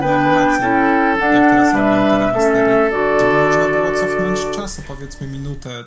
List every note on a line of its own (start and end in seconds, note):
0.00 0.59 B3
0.00 0.61 D4
0.00 0.58 B4
0.00 1.17 G5
0.60 1.18 C#4
0.60 1.17 E4
0.60 1.75 A4
1.17 2.32 D4
1.17 1.72 D4
1.17 1.76 F#5
1.72 2.30 G3
1.72 2.32 B4
1.72 2.91 E5
2.33 2.91 A3
2.33 2.91 C#4
2.33 4.65 A4
2.91 4.66 D3
2.91 4.64 F#4
2.91 4.64 D5